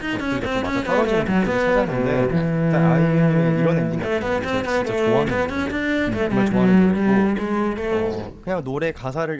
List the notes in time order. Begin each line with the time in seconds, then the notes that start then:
0.00 D#4
0.19 C#4
0.44 C4
0.65 C#4
0.85 B3
1.05 A3
1.27 F#3
1.46 B3
1.87 B2
2.30 E3
4.03 A3
4.21 B3
4.43 C4
4.64 B3
4.85 A3
5.29 B3
5.49 C#4
5.70 D4
6.13 A3
6.30 G3
6.52 F#3
6.94 G3
7.38 G#3
7.76 A3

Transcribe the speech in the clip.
것들과 좀 맞아 떨어지는 곡들을 찾았는데, 네. 일단 아이유님의 이런 엔딩 같은 경우는 제가 진짜 좋아하는 노래예요. 음. 정말 좋아하는 노래고, 어, 그냥 노래 가사를